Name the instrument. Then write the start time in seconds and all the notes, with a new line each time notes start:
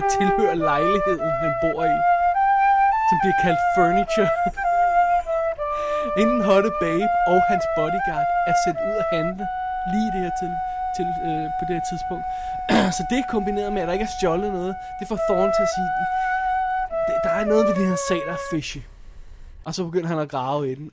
flute
0.00 G4
0.59 D5
1.18 E5
1.76 F5
2.34 G5
2.91 A5
3.19 G5
3.47 F5
4.06 E5
4.35 F5
4.56 G5
4.64 F5
5.25 E5
5.57 D5
6.99 F5
7.57 E5
7.86 F5
7.98 G5
8.14 F5
8.74 E5
9.31 F#5
15.15 E5
15.71 F#5
16.89 E5
17.45 D5
17.74 C#5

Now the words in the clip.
tilhører lejligheden, han bor i. Som bliver kaldt furniture. Inden hotte babe og hans bodyguard er sendt ud at handle lige det her til, til øh, på det her tidspunkt. så det kombineret med, at der ikke er stjålet noget, det får Thorne til at sige, "Det- der er noget ved det her sag, der er fishy. Og så begynder han at grave i den.